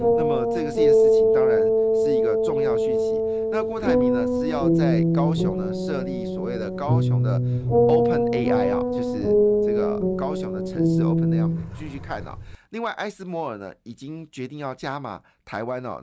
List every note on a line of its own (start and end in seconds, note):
0.00 0.74 A#3
0.74 3.82 A3
3.85 4.60 B3
4.60 5.37 E3
5.38 6.88 F#3
6.88 7.65 B2
7.70 8.44 A#3
8.44 9.21 B3
9.23 9.99 G#3
9.99 10.75 F#3
10.75 11.52 E3